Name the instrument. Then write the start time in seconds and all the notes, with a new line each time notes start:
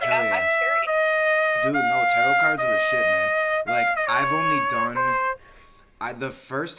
trumpet
0.00 E5
0.86 D#5
1.73 F5
2.57 D#5
3.66 F5
3.96 D#5
4.06 C#5
4.95 C5